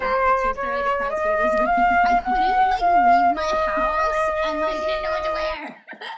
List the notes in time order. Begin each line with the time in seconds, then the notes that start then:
0.00 C5
0.55 C#5
1.10 D#5
1.65 F5
2.23 F#5
2.79 F5
3.34 D#5